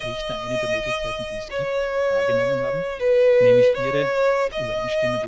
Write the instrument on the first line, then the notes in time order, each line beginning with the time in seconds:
violin
0.00 D#5
1.50 C#5
2.99 B4
3.75 C#5
4.51 D#5